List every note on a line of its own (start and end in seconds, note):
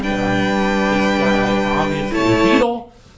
0.00 2.11 G3
0.00 2.10 D4
0.00 2.13 B4
0.00 2.13 G5
2.10 2.63 A3
2.10 2.63 E4
2.10 2.63 C#5
2.10 2.63 A5